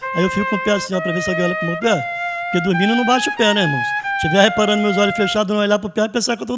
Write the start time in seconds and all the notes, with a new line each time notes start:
0.01 C5
0.92 D#5
1.81 F5
2.72 G5
3.13 G#5
3.36 A#5
3.57 G#5
4.03 G5
4.47 F5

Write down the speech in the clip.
Aí eu fico com o pé assim, para ver se alguém olha para o meu pé. Porque dormindo não baixa o pé, né, irmãos? Se estiver reparando meus olhos fechados, não olhar para o pé, pensar que eu estou